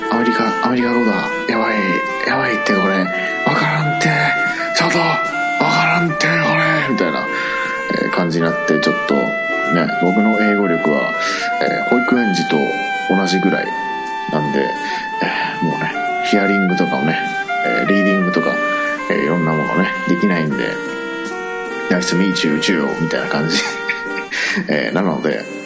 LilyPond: \new Staff \with { instrumentName = "trumpet" } { \time 4/4 \tempo 4 = 79 a'4 b'4 c''4 d''4 | e''4 f''4 e''4 f''4 | d''4 c''2 d''4 | e''4 f''4 e''4 f''4 |
g''2 a''2~ | a''4 f''4 g''4 f''8 dis''8 | d''4 c''2 ais'4~ | ais'1 | }